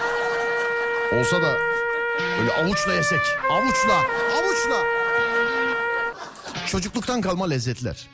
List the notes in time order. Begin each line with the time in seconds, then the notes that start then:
0.00 A#4
2.71 D5
3.42 C5
4.08 A#4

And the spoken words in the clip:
Olsa da öyle avuçla yesek. Avuçla, avuçla. Çocukluktan kalma lezzetler.